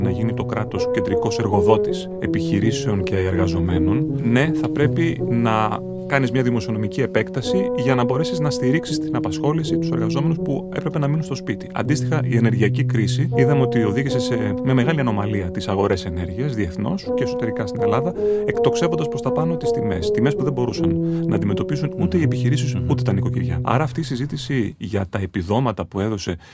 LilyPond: \new Staff \with { instrumentName = "tuba" } { \time 4/4 \tempo 4 = 81 b,4 b8 ais8 gis8 fis8 e8 cis8 | fis8 e8 dis8 cis8 dis8 b,8 fis4~ | fis2 b2 | dis4 e4 fis2 |
b,2 ais4 b4 | fis2. b4 | ais8 gis8 ais4 b8 ais8 gis8 fis8 | e4 fis4 b,2 | }